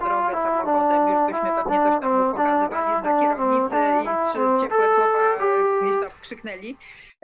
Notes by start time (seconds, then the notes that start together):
0.00 F4
0.32 E4
0.65 D4
1.31 E4
1.68 D4
2.01 C4
2.37 D4
2.71 E4
3.03 D4
3.37 C4
3.71 D4
4.05 E4
4.35 C4
4.69 A4
5.39 G4